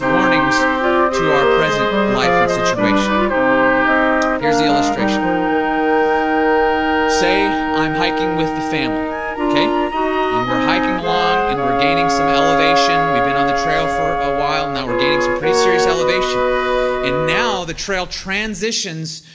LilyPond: <<
  \new Staff \with { instrumentName = "flute" } { \time 4/4 \tempo 4 = 109 c''4. d''8 dis''2 | f''8 dis''8 d''4 c''4 dis''4 | f''4 g''2.~ | g''1~ |
g''8 gis''8 ais''2 gis''4 | fis''4 f''2.~ | f''2. cis''4 | fis''4 dis''2. | }
  \new Staff \with { instrumentName = "oboe" } { \time 4/4 g'2 c''2 | d''8 c''8 b'4 g'2 | ais'1~ | ais'1~ |
ais'2 dis''2 | c''4 cis''2.~ | cis''2. gis'4 | cis''4 b'2. | }
  \new Staff \with { instrumentName = "clarinet" } { \time 4/4 dis'4. f'8 g'4 gis'4~ | gis'4 d'8 dis'16 f'16 dis'2 | d'4 dis'2.~ | dis'1~ |
dis'4 f'4 fis'4 dis'4 | gis'1~ | gis'2. f'4 | fis'1 | }
  \new Staff \with { instrumentName = "bassoon" } { \time 4/4 c4 c'4. ais8 gis8 g8 | f4 g4 c4 c'4 | ais8 gis8 g8 f8 dis2~ | dis1 |
dis'4 d'4 dis'4 c'4 | gis4 cis'2.~ | cis'2. b4 | ais4 b2. | }
>>